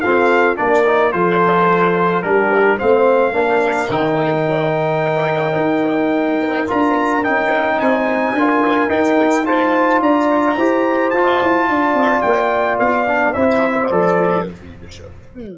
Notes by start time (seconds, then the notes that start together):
0.00 C4 F4 A4 F5
0.56 A#3 D4 A#4 D5
0.86 D#4
1.12 F3 F4 A4 C5
2.22 G3 D4 G4 A#4
2.77 A3 C4 C5 F5
3.32 A#3 D4 A#4
3.89 D#3 D#4 G5
5.55 D#4
6.67 D4 F4 A#5
7.23 C#4 D#4 G5
7.79 C4 C5 G#5
8.32 D4 A#4
8.38 F4
8.88 D#4 G5
9.44 F4 C5 A5
10.00 D4 D5 A#5
10.55 E4 G4 C5
11.10 F4 A5
11.42 E4
11.68 D4 D5
11.94 C4
12.21 A#3 G5
12.79 B3 F5
13.07 D4
13.33 C4 E4 C5 E5
13.90 F3 A4 D5